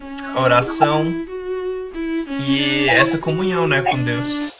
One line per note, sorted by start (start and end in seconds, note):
0.00 0.65 C#4
0.65 1.27 E4
1.27 1.91 F#4
1.94 2.26 E4
2.26 2.56 C#4
2.56 2.89 D4
2.90 3.21 E4
3.21 3.86 F#4
3.89 4.50 D4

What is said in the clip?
a oração e essa comunhão né, com Deus.